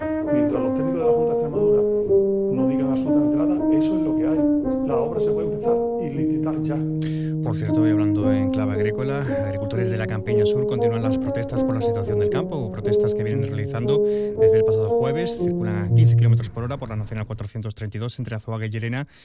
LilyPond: \new Staff \with { instrumentName = "tuba" } { \time 4/4 \tempo 4 = 117 dis'8 d'8 c'4 ais4 gis4 | g4 c'4 d'4 dis'4~ | dis'8 d'8 c'8 ais8 gis4 ais4 | dis2. dis'4 |
c'4 gis4 cis'4 fis4 | gis4 ais8 c'8 cis'8 c'8 ais8 gis8 | fis4 gis4 cis4 gis4 | a4 ais4 f4 ais,4 | }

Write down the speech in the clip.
Mientras los técnicos de la Junta de Extremadura no digan absolutamente nada, eso es lo que hay. La obra se puede empezar y licitar ya. Por cierto, y hablando en clave agrícola, agricultores de la Campeña Sur continúan las protestas por la situación del campo, protestas que vienen realizando desde el pasado jueves. Circulan a 15 kilómetros por hora por la Nacional 432 entre Azuaga y Llerena